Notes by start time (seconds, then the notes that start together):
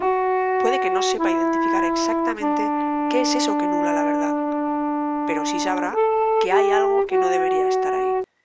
0.00 F#4
1.16 E4
2.37 D4
5.92 A4
6.47 G4
7.06 F#4